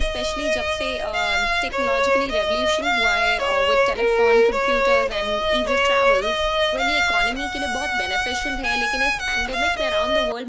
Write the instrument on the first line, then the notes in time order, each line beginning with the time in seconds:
violin
0.00 D#5
1.12 F5
1.72 C#5
2.29 D#5
2.82 F5
3.38 C#5
3.95 A#4
4.52 C#5
5.11 D#5
5.66 C#5
6.21 D#5
6.77 F5
7.36 F#5
8.63 G#5
9.19 F#5
9.52 F5
9.76 D#5